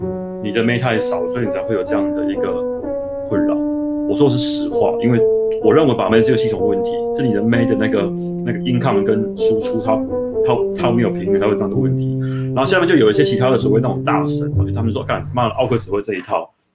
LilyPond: \new Staff \with { instrumentName = "tuba" } { \time 4/4 \tempo 4 = 128 fis2 b4 cis'4 | d'4 b4 cis'4 d'4~ | d'2 ais4 a4 | ais4 a4 ais2 |
c'4 f2 g4 | a8 b8 c'8 b8 a8 g8 f4 | g4 c2 fis4 | g4 c4 d4 g,4 | }